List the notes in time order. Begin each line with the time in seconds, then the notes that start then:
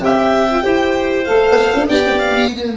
0.00 C4 G4 E5 G5
0.49 F4
0.61 E4 G4 C5
1.24 A3 A4 F5
1.88 B3 G4 D5 G5
2.19 F5